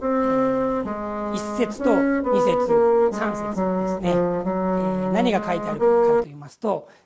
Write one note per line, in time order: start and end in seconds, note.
0.00 0.84 C4
0.84 1.73 G#3
1.78 2.23 C#4
2.23 2.67 B3
2.67 3.10 A#3
3.10 3.55 G#3
3.55 3.99 F#3
4.04 4.43 F3
4.43 5.32 F#3
5.32 5.77 G#3
5.78 6.23 A#3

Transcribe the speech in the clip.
えー、1節と2節3節ですね。えー、何が書いてあるからと言いますと、